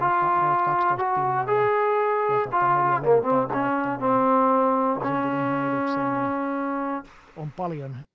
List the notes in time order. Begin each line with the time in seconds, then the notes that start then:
0.00 F4
0.97 F#4
1.47 G#4
2.52 F4
3.03 A#3
3.22 C4
3.53 C#4
3.99 C4
5.02 C#4